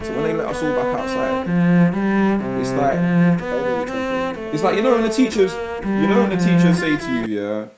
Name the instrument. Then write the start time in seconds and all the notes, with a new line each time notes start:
cello
0.00 A3
0.51 B3
0.98 C4
1.45 F3
1.92 G3
2.39 C3
2.92 F3
3.39 B3
3.87 C4
4.34 A3
5.34 A#3
5.83 G3
6.31 F3
6.77 F4
7.00 E4